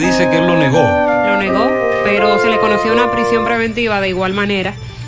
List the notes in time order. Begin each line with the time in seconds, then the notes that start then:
0.00 C4 D#4 C5 G#5
0.70 B3 D4 D5 G5
1.07 F5
1.44 C4 G4 C5 D#5
1.79 A#3
2.15 A3 F4 F5
2.52 D#5
2.86 A#3 A#4 D5